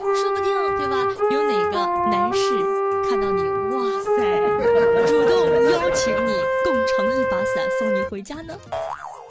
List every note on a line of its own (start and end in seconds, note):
0.00 1.15 G4
1.18 1.74 G#4
1.74 2.31 F4
2.31 4.04 G4
4.05 4.62 G#4
4.62 5.77 A#4
5.80 8.09 C5